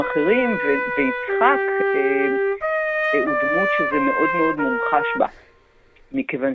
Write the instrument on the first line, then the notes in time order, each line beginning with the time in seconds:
trumpet
0.00 B4
1.28 G4
2.61 D#5
3.26 D5
3.91 C5
4.58 A#4